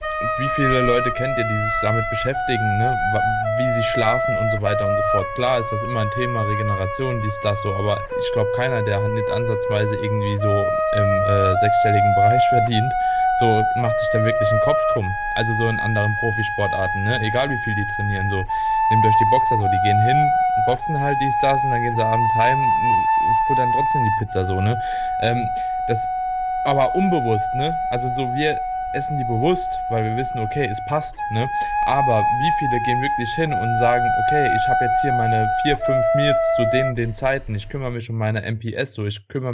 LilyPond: \new Staff \with { instrumentName = "flute" } { \time 4/4 \tempo 4 = 52 dis''4 e''4 fis''4 e''4 | dis''8 cis''2~ cis''8 b'4~ | b'4 dis''4 f''4 fis''4 | dis''4 gis''2. |
a''4 fis''4 gis''4 a''4~ | a''4 fis''2.~ | fis''2. gis''4~ | gis''4 fis''2 e''4 | }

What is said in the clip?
wie viele Leute kennt ihr, die sich damit beschäftigen, ne? wie sie schlafen und so weiter und so fort. Klar ist das immer ein Thema, Regeneration, dies, das so, aber ich glaube, keiner, der nicht ansatzweise irgendwie so im äh, sechsstelligen Bereich verdient, so macht sich da wirklich einen Kopf drum. Also so in anderen Profisportarten, ne? egal wie viel die trainieren, so. Nehmt euch die Boxer so, die gehen hin, boxen halt dies, das und dann gehen sie abends heim, futtern trotzdem die Pizza so, ne. Ähm, das aber unbewusst, ne? Also so wir essen die bewusst, weil wir wissen, okay, es passt, ne? Aber wie viele gehen wirklich hin und sagen, okay, ich habe jetzt hier meine vier, fünf Meals zu den den Zeiten, ich kümmere mich um meine MPS, so ich kümmere